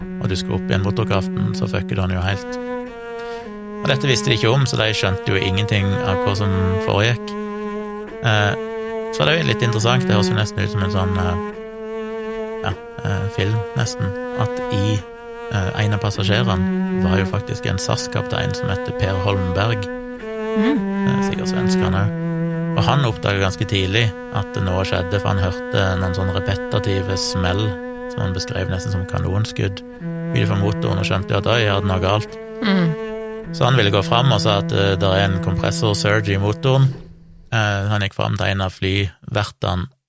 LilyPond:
\new Staff \with { instrumentName = "cello" } { \time 4/4 \tempo 4 = 52 fis2 b8 ais8 gis4 | ais4 b8 a8 gis4 a4 | gis8 fis8 gis4 a4 ais4 | b4 ais4 fis4 b4~ |
b4. a8 g8 fis8 e4 | b1~ | b2 e4 gis4 | a4 e2. | }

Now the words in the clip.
og du skal opp igjen motorkraften, så fucker den jo helt. Og dette visste de ikke om, så de skjønte jo ingenting av hva som foregikk. Eh, så det er jo litt interessant, det høres jo nesten ut som en sånn eh, ja, eh, film, nesten, at i en av passasjerene var jo faktisk en SAS-kaptein som heter Per Holmberg, Mm. sikkert svensk han òg, og han oppdaga ganske tidlig at det noe skjedde, for han hørte noen sånne repetitive smell, som han beskrev nesten som kanonskudd ut ifra motoren, og skjønte at da er det noe galt. Mm. Så han ville gå fram og sa at uh, det er en kompressor-surge i motoren. Uh, han gikk fram til en av flyvertene